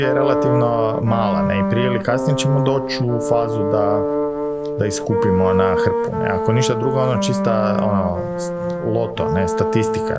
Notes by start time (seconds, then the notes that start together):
0.00 D3
1.05 G3
2.04 C3
3.06 D3
5.08 A#3
6.10 A3
7.12 G3
8.11 F3
9.14 A3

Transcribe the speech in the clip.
je relativno mala ne? i prije ili kasnije ćemo doći u fazu da, da iskupimo na hrpu. Ne? Ako ništa drugo, ono čista ono, loto, ne? statistika.